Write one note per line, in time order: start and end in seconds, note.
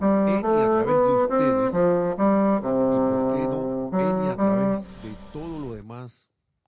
0.00 0.41 G3
0.41 0.84 A3
0.84 1.28 B3
1.29 1.72 C4
1.72 2.15 F3
2.17 2.61 G3
2.61 3.91 C3
3.91 4.35 F#3
4.37 4.80 G3